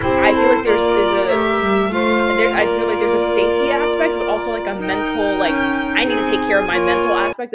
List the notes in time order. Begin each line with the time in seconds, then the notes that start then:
0.00 C4 E4 G4 C5
0.33 A4
0.63 A#3 F4 A#4 D5
1.28 A3 G4 E5
1.59 G3
1.89 A3 F4 C5 F5
2.55 A#3 A#4 D5
4.78 D#4 G5
5.42 C#4
6.04 C4 G#4 G#5
6.70 A#3 F4 C#5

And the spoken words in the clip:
I feel like there's there's a there I feel like there's a safety aspect, but also like a mental like I need to take care of my mental aspect